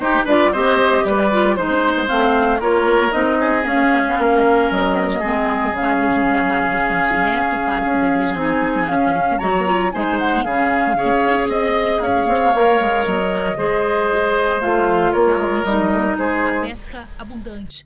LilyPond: <<
  \new Staff \with { instrumentName = "flute" } { \time 4/4 \tempo 4 = 115 c''8 d''8 dis''4 d''4 c''4 | f''4 cis''4 dis''4 f''4~ | f''4 dis''2 f''4~ | f''1 |
gis''4 f''4 ais''4 gis''8 fis''8 | f''2 dis''4 f''4~ | f''4 dis''2. | f''4 cis''4 dis''4 c''4 | }
  \new Staff \with { instrumentName = "oboe" } { \time 4/4 g'8 b'8 c''4 b'4 c''4~ | c''4 ais'4. gis'4. | ais'2 gis'2~ | gis'1~ |
gis'2 cis''4 c''4 | gis'4 cis''4 dis''4 cis''4~ | cis''2 c''2~ | c''4 ais'2 gis'4 | }
  \new Staff \with { instrumentName = "clarinet" } { \time 4/4 dis'8 f'8 g'4. f'8 dis'4 | c'4 f'4 dis'4 cis'4~ | cis'2 c'4 cis'4~ | cis'1 |
dis'4 cis'4 fis'8 f'8 dis'4 | cis'4 gis'2. | ais'2 gis'2 | f'2 dis'2 | }
  \new Staff \with { instrumentName = "bassoon" } { \time 4/4 dis'8 d'8 c'4 g4 gis4 | a4 ais4 c'4 cis'4 | ais4 fis4 gis4 cis4~ | cis2. cis'4 |
c'4 cis'4 fis4 gis4 | cis4 cis'4 c'4 cis'8 c'8 | ais8 gis8 fis4 gis2 | a4 ais8 gis8 g4 gis4 | }
>>